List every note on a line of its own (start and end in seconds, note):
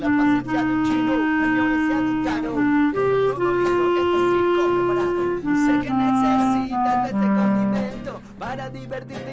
0.00 0.41 D4
0.45 2.52 D#4
2.52 2.92 D4
2.92 3.34 G4
3.36 5.42 F4
5.42 5.83 D4
5.85 6.67 C4
6.67 7.07 B3
7.07 7.90 G3